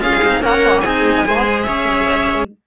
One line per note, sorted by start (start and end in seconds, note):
0.00 0.21 C#4
0.00 0.20 F4
0.00 0.41 G#4
0.00 0.42 F5
0.23 0.41 C4
0.23 0.42 D#4
0.41 0.81 A#3
0.41 0.83 C#4
0.41 0.82 A#4
0.41 0.80 F#5
0.80 1.23 C4
0.80 1.25 D#4
0.80 1.23 G#4
0.80 1.61 G#5
1.25 1.66 G#3
1.25 2.45 G#4
1.25 1.67 C5
1.62 2.45 C#4
1.62 2.45 C#5
1.62 2.44 E5